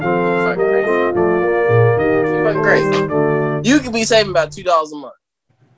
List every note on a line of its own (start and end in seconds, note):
0.00 0.55 F3
0.00 0.54 C4
0.00 0.56 A4
0.00 0.56 F5
0.54 0.83 G3
0.54 0.82 A#3
0.54 0.84 G4
0.54 1.14 D#5
0.83 1.11 A3
0.83 1.13 C4
0.83 1.65 F4
1.13 1.39 F3
1.13 1.41 A3
1.13 1.98 D5
1.39 1.68 A#3
1.39 2.53 A#3
1.65 1.96 A#2
1.65 1.93 G#4
1.96 3.08 D#3
1.96 2.26 G4
1.96 2.23 D#5
2.23 2.53 F#4
2.23 2.51 D5
2.53 2.81 A3
2.53 3.09 G4
2.53 3.08 C5
2.81 3.08 G3
3.08 3.64 D3
3.08 3.64 A3
3.08 3.65 F#4
3.08 3.64 D5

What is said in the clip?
You fucking crazy, dog. You fucking crazy. You could be saving about two dollars a month.